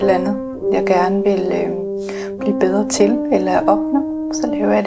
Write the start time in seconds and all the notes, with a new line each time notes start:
0.00 C4
0.60 G3
2.38 C4
2.95 D4
3.56 D#4
4.44 D4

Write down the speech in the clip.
eller andet, jeg gerne vil øh, blive bedre til eller opnå. Så laver jeg